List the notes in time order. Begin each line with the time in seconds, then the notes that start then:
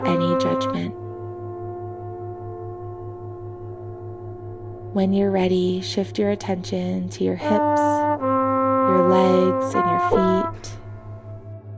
0.00 C4
0.77 F4
7.41 D4
8.19 C4
9.73 F4
10.14 E4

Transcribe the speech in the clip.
any judgment. When you're ready, shift your attention to your hips, your legs, and your feet,